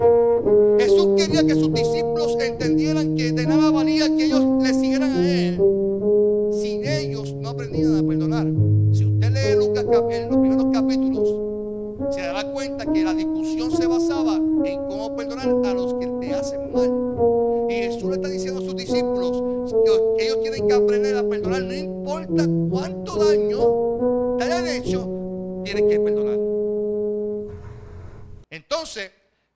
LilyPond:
\new Staff \with { instrumentName = "tuba" } { \time 4/4 \tempo 4 = 70 ais8 gis8 g8 dis8 ais4 dis4 | dis'4 c'4 f8 g8 gis4 | cis4 dis4 gis,4 gis8 ais8 | c'4 gis4 cis'4 dis'4 |
e'8 dis'8 cis'4 b4 cis'8 b8 | ais4 fis4 b4 a4 | gis4 fis4 e8 fis8 gis8 ais8 | b4 fis4 gis2 | }